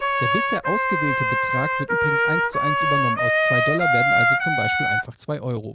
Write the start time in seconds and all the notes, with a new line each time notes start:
0.00 C#5
0.63 C5
1.88 A#4
2.53 C#5
3.16 D#5
3.79 F5
4.40 F#5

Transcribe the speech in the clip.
Der bisher ausgewählte Betrag wird übrigens eins zu eins übernommen. Aus zwei Dollar werden also zum Beispiel einfach zwei Euro.